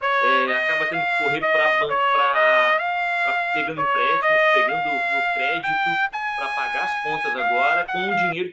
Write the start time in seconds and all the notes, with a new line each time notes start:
0.01 C#5
0.46 D#5
0.92 F5
1.41 D#5
1.89 C#5
2.34 D#5
2.78 F5
3.76 C#5
4.22 D#5
4.68 F5
5.62 G5
6.12 G#5
7.37 F5
7.87 F#5
8.10 F5